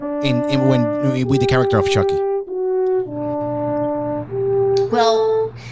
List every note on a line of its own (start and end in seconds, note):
0.00 1.22 D4
1.23 2.46 G4
2.47 3.06 F#4
3.06 4.28 D4
4.28 4.89 G4
4.89 5.50 A4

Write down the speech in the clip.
in, in when with the character of Chucky? Well,